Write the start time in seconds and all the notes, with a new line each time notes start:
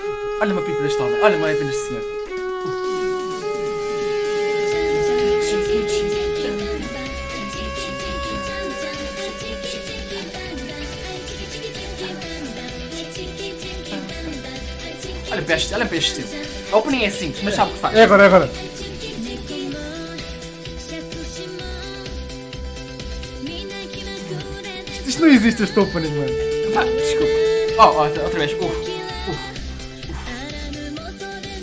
0.00 G#4
2.29 F#4
3.41 G#4
6.81 C#5
10.19 B4
26.05 A4